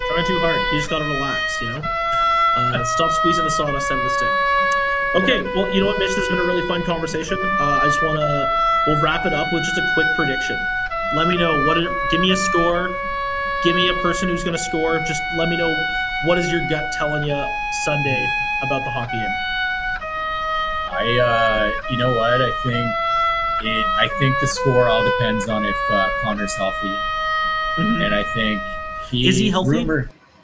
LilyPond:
\new Staff \with { instrumentName = "oboe" } { \time 4/4 \tempo 4 = 66 b'4 dis''4 e''4 dis''4 | cis''2 b'2 | d''4 e''4 fis''2 | e''8 d''8 cis''8 d''8 cis''2 |
fis''2. gis''4~ | gis''4 fis''4 dis''4 cis''4 | dis''4 e''4 dis''8 cis''8 b'4 | cis''4 dis''2. | }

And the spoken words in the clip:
Trying too hard. You just got to relax, you know? Uh, stop squeezing the sawdust out of the stick. Okay, well, you know what, Mitch? This has been a really fun conversation. Uh, I just want to, we'll wrap it up with just a quick prediction. Let me know what, it, give me a score. Give me a person who's going to score. Just let me know what is your gut telling you Sunday about the hockey game. I, uh, you know what? I think it. I think the score all depends on if uh, Connor's healthy, and I think he Is he healthy? Rumor,